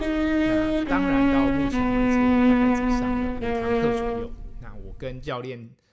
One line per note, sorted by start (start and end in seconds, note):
0.00 0.86 D#4
0.86 1.71 C#4
1.71 3.41 B3
3.41 4.27 A#3